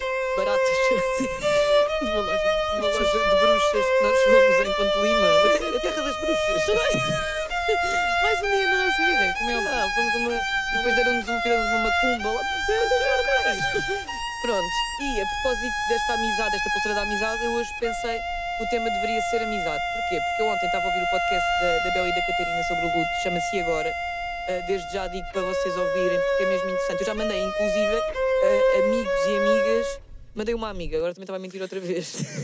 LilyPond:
\new Staff \with { instrumentName = "violin" } { \time 4/4 \tempo 4 = 64 c''4. d''8 dis''4 d''4 | c''4 d''4 dis''2 | f''4 g''4 gis''4 g''4 | f''4 g''2 ais''4 |
gis''2. f''4~ | f''1~ | f''2. cis''4~ | cis''4 dis''4 c''4 cis''4 | }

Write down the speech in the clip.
baratas. De uma loja de De uma bruxas. loja de bruxas que nós fomos em Ponte Lima. A, te- é, a terra das bruxas. Mais um dia na nossa vida, como é óbvio. Ah, fomos a uma. E depois deram-nos um, fizeram uma macumba lá. Coisas normais. Pronto. E a propósito desta amizade, desta pulseira da amizade, eu hoje pensei que o tema deveria ser amizade. Porquê? Porque eu ontem estava a ouvir o podcast da, da Bel e da Catarina sobre o luto, chama-se Agora. Ah, desde já digo para vocês ouvirem, porque é mesmo interessante. Eu já mandei, inclusive, a amigos e amigas. Mandei uma amiga, agora também estava a mentir outra vez.